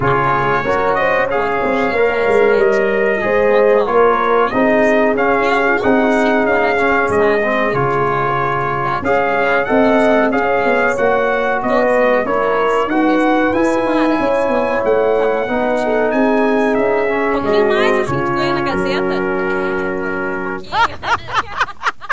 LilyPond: <<
  \new Staff \with { instrumentName = "trumpet" } { \time 4/4 \tempo 4 = 93 cis''4. dis''8 f''2 | dis''2 cis''4 dis''4 | f''4 fis''4 f''4 dis''4 | cis''2 f''4 fis''4 |
f''4 fis''4 dis''4 cis''4 | fis''4 gis''2 fis''4~ | fis''4 gis''4 e''4 dis''4 | cis''4 ais'2. | }
  \new Staff \with { instrumentName = "horn" } { \time 4/4 gis'4 ais'8 c''8 cis''2~ | cis''4 c''4 ais'4 gis'4~ | gis'1~ | gis'2 cis''4 dis''4 |
cis''2 b'4 ais'4 | b'2 cis''2 | b'8 a'8 gis'2 fis'4 | f'4 fis'2. | }
  \new Staff \with { instrumentName = "trombone" } { \time 4/4 f'4 fis'4 gis'4 ais'4~ | ais'4 gis'4 f'4 dis'4 | cis'4 dis'4. cis'4 c'8 | f'2 gis'4 a'4 |
gis'4 fis'2 e'4 | fis'4 e'2. | dis'2~ dis'8 cis'4 c'8 | cis'1 | }
  \new Staff \with { instrumentName = "tuba" } { \time 4/4 cis4 cis'4. c'8 ais8 gis8 | g4 gis4 ais4 c'4 | cis'4 c'4 cis'4 gis4 | cis2 cis'4 c'4 |
cis'8 b8 ais4 b4 cis'4 | dis'4 e'8 dis'8 cis'8 b8 a4 | b4 c'4 cis'4 gis4 | cis4 fis2. | }
>>